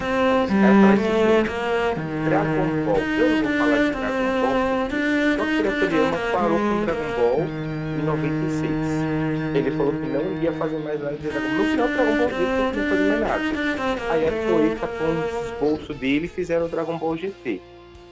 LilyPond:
\new Staff \with { instrumentName = "cello" } { \time 4/4 \tempo 4 = 122 c'4 g4 a4 ais4 | dis2 dis'4 d'4 | c'2 d'4 dis'8 d'8 | c'8 ais8 gis4 ais4 dis4~ |
dis1~ | dis2. dis'4 | d'4 c'4 d'4 dis'8 d'8 | c'8 ais8 a4 ais2 | }